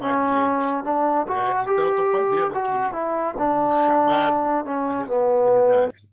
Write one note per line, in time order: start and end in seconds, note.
0.00 0.84 C#4
0.84 1.26 D4
1.27 1.66 F#4
1.66 2.50 G4
2.54 2.92 F#4
2.92 3.35 E4
3.38 4.64 D4
4.64 5.06 C#4
5.06 5.90 B3